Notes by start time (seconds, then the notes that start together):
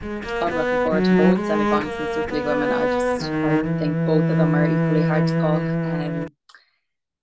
0.01 G#3
0.23 A#3
0.50 B3
0.91 F#3
1.36 G#3
1.82 A#3
2.29 B3
3.20 D#3
3.64 E3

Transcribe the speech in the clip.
I'm looking forward to both semi-finals in Super League Women. I just I think both of them are equally hard to call. Um,